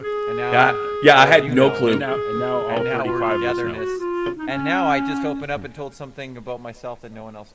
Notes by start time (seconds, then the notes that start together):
0.00 G#4
1.52 A#4
2.04 G#4
2.75 A#4
3.04 F4
3.74 F#4
3.97 F4
4.35 D#4
4.47 C#4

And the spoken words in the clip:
And now, Yeah, yeah, I had no know. clue. And now, and now all And now we're 35 of us know. togetherness. And now I just opened up and told something about myself that no one else